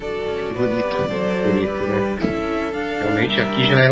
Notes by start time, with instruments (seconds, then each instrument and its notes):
0.00 cello D4, viola F#4, violin A4 D5
0.27 cello C#4
0.54 cello B3, violin B4
0.81 viola G4
1.08 cello F#3, viola A4, violin C5
1.63 cello G3, viola G4, violin B4
2.18 cello C#4, viola E4, violin A4 E5
2.72 cello D4, viola D4, violin F5
3.26 cello G3, violin A#4 E5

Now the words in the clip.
Que bonito. Bonito, né? Realmente aqui já é